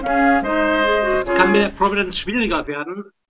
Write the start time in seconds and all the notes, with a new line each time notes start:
0.00 C#4 F5
0.07 G#4
0.41 G#3 D#4 C5 D#5
0.84 G#4
1.02 F#4
1.24 C#3 F4 G#4 C#5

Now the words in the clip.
Das kann mit der Providence schwieriger werden.